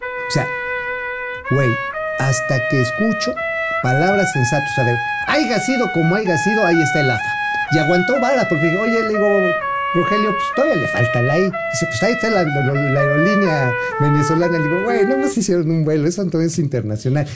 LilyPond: \new Staff \with { instrumentName = "trumpet" } { \time 4/4 \tempo 4 = 125 b'2. cis''4 | dis''2. e''4 | fis''4 gis''2 fis''4~ | fis''4 gis''4 fis''4 gis''4 |
fis''4 e''2 dis''4 | cis''2 dis''2 | e''2 fis''8 e''8 d''4 | b'4 a'4 b'4 g'4 | }